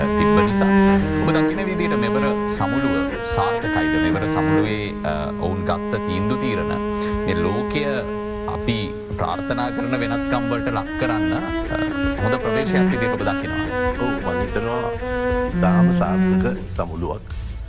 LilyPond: \new Staff \with { instrumentName = "cello" } { \time 4/4 \tempo 4 = 116 gis4 g4 dis4 gis4~ | gis4 cis'4 ais4 dis'4 | dis4 gis2.~ | gis1~ |
gis2 cis'2~ | cis'4 dis'4 e'8 dis'8 cis'8 b8 | a8 fis8 b8 cis'8 dis'8 b8 cis'8 b8 | ais4 b4 f4 fis4 | }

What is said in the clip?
තිබ්බ නිසා. ඔබ දකින විදිට මෙවර සමුළුව සාර්ථකයිද මෙවර සමුළුවේ ඔවුන් ගත්ත තීන්දු තීරණ මේ ලෝකය අපි ප්‍රාර්ථනා කරන වෙනස්කම්වලට ලක් කරන්න හොඳ ප්‍රවේශයක් විදිට ඔබ දකිනවාද. ඕ මංහිතනවා ඉතාම සාර්ථක සමුළුවක්